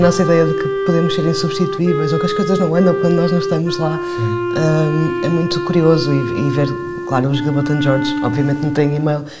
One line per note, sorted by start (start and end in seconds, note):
0.00 1.82 G4
1.83 2.71 G#4
2.71 3.62 G4
3.62 7.26 F4
7.28 9.09 D4